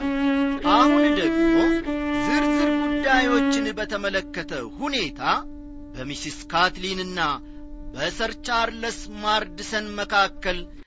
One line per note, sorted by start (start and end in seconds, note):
0.00 0.59 C#4
0.63 1.19 D4
1.19 1.81 E4
1.85 3.09 D4
3.10 3.69 C#4
3.69 10.81 D4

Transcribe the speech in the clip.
ነው። አሁን ደግሞ ዝርዝር ጉዳዮችን በተመለከተ ሁኔታ በሚስስ ካትሊንና በሰር ቻርለስ ማርድሰን መካከል